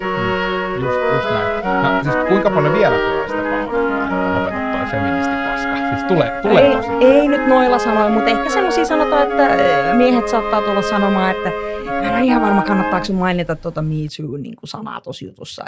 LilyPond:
<<
  \new Staff \with { instrumentName = "flute" } { \time 4/4 \tempo 4 = 147 cis''2 dis''4 e''4 | fis''8 e''8 dis''4 cis''4 dis''8 cis''8 | b'4 ais'4 dis''2 | f''1~ |
f''4~ f''16 fis''8 gis''2 f''16~ | f''8. fis''4 gis''8 fis''8 f''4~ f''16~ | f''8. dis''2.~ dis''16~ | dis''4 f''4 g''4 gis''4 | }
  \new Staff \with { instrumentName = "oboe" } { \time 4/4 ais'2 b'2 | ais'4 fis'8 gis'8 ais'2~ | ais'8 gis'8 f'4 ais'4 gis'4~ | gis'2.~ gis'8. c''16~ |
c''8. ais'4 gis'4 c''4 cis''16~ | cis''4.~ cis''16 dis''4 cis''4~ cis''16~ | cis''8. c''2.~ c''16~ | c''4 cis''8 c''8 ais'4 c''4 | }
  \new Staff \with { instrumentName = "clarinet" } { \time 4/4 fis'2. gis'4 | cis'4 dis'8 e'8 fis'4 g'4 | dis'4 cis'2 c'4 | cis'2.~ cis'8. c'16~ |
c'8. cis'4 dis'4 gis'4~ gis'16~ | gis'8. ais'4 gis'2~ gis'16~ | gis'1~ | gis'2 dis'2 | }
  \new Staff \with { instrumentName = "bassoon" } { \time 4/4 fis2 b8 ais8 gis4 | fis4 b4 fis8 e8 dis4 | gis4 ais8 gis8 fis4 gis4 | cis2~ cis8. cis'4 a16~ |
a8. ais4 c'4 gis4 cis'16~ | cis'8. c'8 ais8 c'4 cis'4 cis16~ | cis8. gis2.~ gis16~ | gis4 cis'4 dis'4 gis4 | }
>>